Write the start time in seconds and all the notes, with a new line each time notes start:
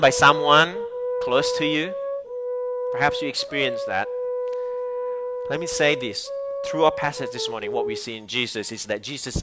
0.00 B4
0.71 A#4
0.90 B4
1.79 C#5
2.24 B4
3.36 C#5
3.48 D#5
3.58 C#5
4.01 B4
6.23 C#5
7.13 B4
7.35 A4
7.60 G#4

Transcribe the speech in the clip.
by someone close to you. Perhaps you experience that. Let me say this. Through our passage this morning, what we see in Jesus is that Jesus